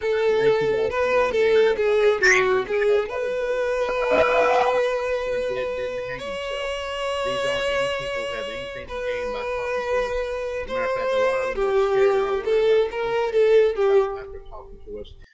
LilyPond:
\new Staff \with { instrumentName = "violin" } { \time 4/4 \tempo 4 = 135 a'2 b'4 a'4 | gis'4 fis'4 gis'4 b'4~ | b'1~ | b'2 cis''2~ |
cis''1 | b'1 | c''2 g'2 | a'4 ais'4 a'4 g'4 | }